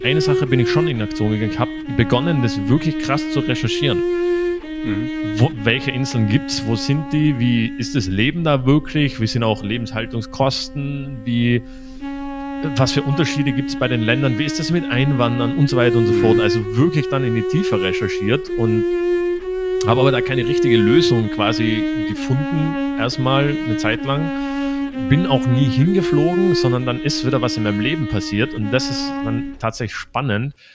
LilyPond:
\new Staff \with { instrumentName = "viola" } { \time 4/4 \tempo 4 = 65 fis'8 f'8 dis'4 cis'4 dis'4 | f'4 dis'4 cis'2~ | cis'4 c'2.~ | c'4 cis'2 dis'4 |
cis'4 f'4 fis'2 | f'4 fis'4 f'4 dis'4 | cis'4 dis'4 cis'4 c'4 | f'4 dis'2 cis'4 | }